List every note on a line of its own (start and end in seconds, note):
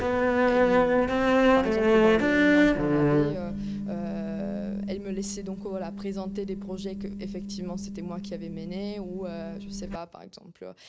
0.00 1.09 B3
1.09 1.64 C4
1.64 2.19 A3
2.19 2.75 D4
2.77 3.32 D3
3.32 9.95 G3